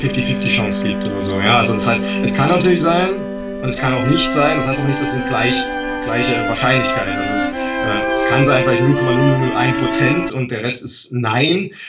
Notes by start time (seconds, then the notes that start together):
0.00 G3 B3 G4 D5
3.75 C4 E5
4.70 B3 D4 G5
5.15 C4
5.65 D4
6.12 F5
6.57 C4 E5
7.05 D4 F5
7.52 E4 C5 G5
8.00 G4
8.46 F4 A5
8.91 D5
9.39 C#4 E4 E5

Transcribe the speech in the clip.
50-50 Chance gibt oder so. Ja, also das heißt, es kann natürlich sein und es kann auch nicht sein. Das heißt aber nicht, das sind gleich gleiche Wahrscheinlichkeiten. Also es, äh, es kann sein vielleicht 0,0001 Prozent und der Rest ist Nein.